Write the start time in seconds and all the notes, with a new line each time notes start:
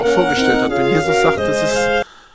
0.00 A#3 C#4 A#4 F#5
0.36 C4 D#4
0.68 C#4 F4 G#4 F5
1.02 F#4 A#4
1.36 G#3 G#4 C5 D#5
1.75 F5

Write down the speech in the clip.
auch vorgestellt hat. Wenn Jesus sagt, das ist